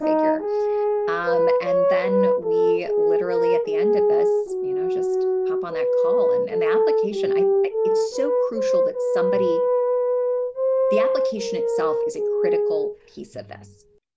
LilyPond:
\new Staff \with { instrumentName = "horn" } { \time 4/4 \tempo 4 = 148 dis'4 gis'2 b'4 | cis''4 b'4 a'4 gis'4 | ais'4 gis'2 fis'4~ | fis'2 b'2 |
a'4. g'4. a'4 | b'4 c''4 b'2~ | b'2 c''2 | ais'2 gis'2 | }